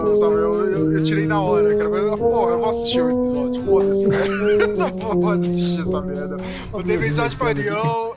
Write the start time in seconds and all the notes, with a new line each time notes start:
0.00 G#3
0.72 D#3
1.45 G#3
2.20 A#3
2.91 B3
3.66 G3
4.39 G#3
4.74 F#3
5.11 F3
5.86 F#3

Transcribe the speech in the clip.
Samuel. Eu, eu tirei na hora, cara. Mas, porra, eu vou assistir o episódio. Foda-se, cara. Não vou mais assistir essa merda. Mandei mensagem pro Ariel.